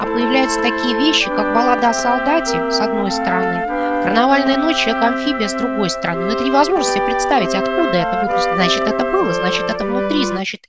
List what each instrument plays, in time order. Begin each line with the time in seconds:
0.00 bassoon A3, clarinet E4, oboe A4, flute C5
1.19 bassoon B3, clarinet D4, oboe G4, flute D5
1.83 clarinet C4, bassoon C4, flute E5
2.45 bassoon A#3
3.06 bassoon A3, oboe A4, flute F5
3.64 bassoon B3, clarinet D4, oboe G4
4.27 bassoon C4, clarinet C4, flute E5
6.11 clarinet G4, oboe C5
6.73 bassoon B3, oboe D5, flute G5
7.34 bassoon C4, oboe C5, flute E5
7.94 bassoon A3, clarinet A4, flute F5
8.24 bassoon B3, clarinet G4, oboe D5
8.56 bassoon C4, flute E5
8.89 oboe C5
9.17 bassoon F3, clarinet A4, flute D5
9.78 bassoon G3, clarinet G4, oboe B4
10.09 clarinet F4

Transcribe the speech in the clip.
а появляются такие вещи, как баллада о солдате, с одной стороны, карнавальная ночь, человек-амфибия, с другой стороны. Но это невозможно себе представить, откуда это выплеснуло. Значит, это было, значит, это внутри, значит,